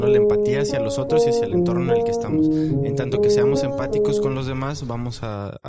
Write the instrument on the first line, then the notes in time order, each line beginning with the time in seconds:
tuba
0.00 G#3
0.68 C#4
1.09 A#3
1.52 F3
1.87 A#3
2.28 D#3
2.70 C#3
3.12 G#3
3.53 C#4
3.89 G#3